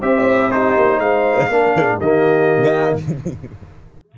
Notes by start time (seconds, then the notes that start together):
0.00 C4 G4 C5 E5
0.51 D#4 G4 C5
0.76 A#3
0.99 G#3 C5 F5
1.49 A#3 D4 A#4
1.76 G#4
1.97 D#3 A#3 G4 D#5